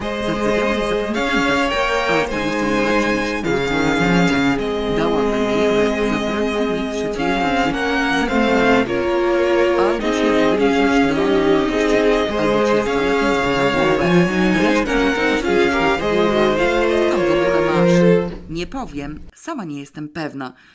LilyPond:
<<
  \new Staff \with { instrumentName = "violin" } { \time 4/4 \tempo 4 = 105 dis''2 f''4 g''4 | gis''2 f''2 | dis''1~ | dis''8 f''4 fis''4 f''4 cis''8~ |
cis''4. dis''4 f''4 dis''8~ | dis''2~ dis''8 f''4.~ | f''8 gis''4. fis''4 f''4 | dis''4 f''8 dis''8 cis''4 c''4 | }
  \new Staff \with { instrumentName = "violin" } { \time 4/4 c''2 cis''2 | c''2 gis'2~ | gis'1~ | gis'4. ais'4 c''4 ais'8~ |
ais'4. gis'2 g'8~ | g'8 gis'4 c''4 cis''4.~ | cis''4. c''8 ais'4 gis'8 ais'8 | c''2~ c''8 ais'4 a'8 | }
  \new Staff \with { instrumentName = "viola" } { \time 4/4 gis'2. ais'4 | dis'2 cis'2 | c'1~ | c'8 cis'2 c'4 f'8~ |
f'4. dis'4 cis'4 dis'8~ | dis'4. gis'2~ gis'8 | fis'8 f'8 dis'4 cis'8 dis'8 f'8 g'8 | gis'8 fis'8 f'2. | }
  \new Staff \with { instrumentName = "cello" } { \time 4/4 gis2 cis'4 ais4 | gis2 cis8 dis8 f8 cis8 | gis1~ | gis8 cis'8 c'8 ais4 a4 ais8~ |
ais4. c'4 cis'4.~ | cis'8 c'4 gis4 cis'4 cis8 | dis8 f8 fis8 gis8 ais8 c'8 cis'4 | gis4 a4 ais4 f4 | }
>>